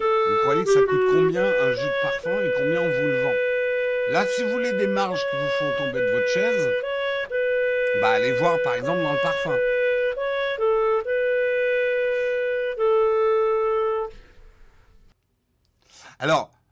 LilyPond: \new Staff \with { instrumentName = "clarinet" } { \time 4/4 \tempo 4 = 136 a'4. g'8 fis'4 b'4 | cis''4 b'2.~ | b'2.~ b'8 cis''8~ | cis''4. b'2 cis''8~ |
cis''8 b'2.~ b'8 | cis''4. b'4. cis''4 | a'4 b'2.~ | b'4 a'2. | }